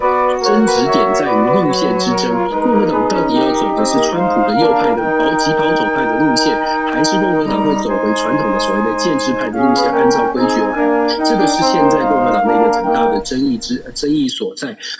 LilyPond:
<<
  \new Staff \with { instrumentName = "flute" } { \time 4/4 \tempo 4 = 145 d''4 fis''4 e''4 d''4 | cis''2 b'2 | ais'4 dis''4 f''2 | g''1~ |
g''2 ais''4 gis''4~ | gis''2. f''4 | g''4 gis''2 g''4~ | g''4 f''2 g''4 | }
  \new Staff \with { instrumentName = "saxophone" } { \time 4/4 b'4 cis''8 b'8 cis''4 b'4~ | b'4 ais'2 gis'4 | g'2 c''4 ais'4~ | ais'1~ |
ais'2. c''4~ | c''2. gis'4 | ais'4 gis'4 ais'2 | c''2 ais'2 | }
  \new Staff \with { instrumentName = "saxophone" } { \time 4/4 fis'1~ | fis'4. f'8 dis'2~ | dis'2. d'4 | dis'1~ |
dis'1~ | dis'2. cis'4~ | cis'4 dis'4 ais4 dis'4~ | dis'2 d'4 ais4 | }
  \new Staff \with { instrumentName = "bassoon" } { \time 4/4 b4 ais2 b4 | fis2 gis8 ais8 b8 cis'8 | dis'4 c'8 ais8 gis4 ais4 | dis1 |
dis'2 g4 gis4~ | gis2. cis'8 b8 | ais4 c'4 d'4 dis'8 d'8 | c'8 ais8 gis4 ais4 dis4 | }
>>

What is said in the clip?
争执点在于路线之争，共和党到底要走的是川普的右派的保极保守派的路线，还是共和党会走回传统的所谓的建制派的路线，按照规矩来哦？这个是现在共和党的一个很大的争议之争议所在。